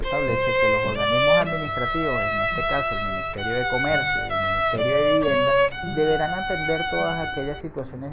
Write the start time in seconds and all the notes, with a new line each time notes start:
0.03 C5
0.95 D5
1.45 E5
3.37 F#5
4.29 E5
4.77 D5
5.23 C#5
5.71 F#5